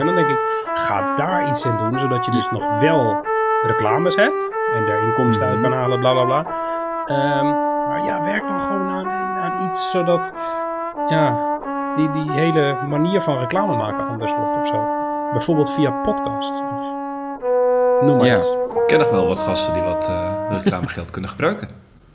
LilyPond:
\new Staff \with { instrumentName = "trombone" } { \time 4/4 \tempo 4 = 93 a'4 e'8 cis'8 d'8 e'8 fis'4 | d'4 a'4 g'4 a'4~ | a'4 g'8 f'8 e'4 d'4~ | d'4 cis'4 fis'2 |
e'4 d'4 cis'4 fis'4 | e'4 d'8 cis'8 d'2 | cis'2. b4~ | b4 ais4 dis'2 | }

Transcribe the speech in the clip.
En dan denk ik, ga daar iets in doen, zodat je dus nog wel reclames hebt en daar inkomsten uit Mhm. kan halen, bla bla bla. Ehm, maar ja, werk dan gewoon aan, aan iets zodat ja, die, die hele manier van reclame maken anders wordt of zo. Bijvoorbeeld via podcasts of noem maar Ja. iets. Ik ken nog wel wat gasten die wat eh, reclamegeld kunnen gebruiken.